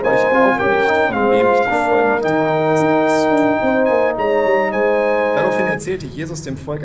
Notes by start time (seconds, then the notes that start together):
0.00 A#3 D#4 C5 G#5
0.30 C4 F4
0.55 C#4 G4 A#4 G5
0.87 D#4
1.12 G#3 C4 C5 F5
1.38 F4
1.68 A#3 D4 A#4
2.21 D#3 D#4 G5
2.79 D#4
3.29 D4
3.61 C4 C5
3.85 A#3 G#5
4.17 G#3 C#5 A#5
4.45 G3
4.71 G#3 C5 G#5